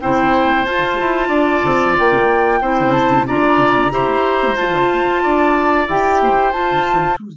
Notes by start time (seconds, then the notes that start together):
0.00 C4 E4 C5 G5
0.65 F4 A5
0.99 E4
1.28 D4 D5
1.64 C4
1.98 A#3 G5
2.60 C4 E4 C5
2.92 A5
3.26 D4 F4 D5 A#5
3.90 E4 G4 C5
4.56 F4 A5
5.23 D4 D5
5.87 E4 G4 G5
6.23 C5
6.52 F4 A5